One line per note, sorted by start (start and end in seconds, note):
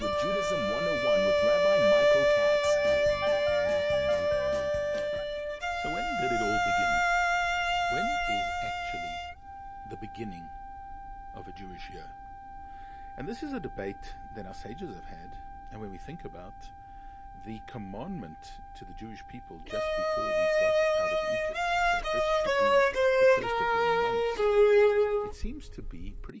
0.00 5.60 D5
5.60 9.34 F5
9.34 19.65 G5
19.70 21.54 D#5
21.54 22.01 F5
22.03 22.46 D#5
22.46 22.93 C#5
22.94 23.41 C5
23.42 24.35 A#4
24.36 25.30 G#4